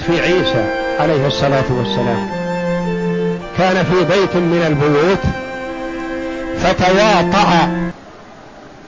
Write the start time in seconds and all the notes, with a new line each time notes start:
0.00 C4 E4 C5 G5
0.59 A#3
1.12 A3 F4 A5
1.71 G3 A#4
2.28 F3 C5
2.85 A4
3.40 A#3 D5 G5
4.53 C4 C5
5.66 E4
6.80 F3 F4 A5
7.36 E4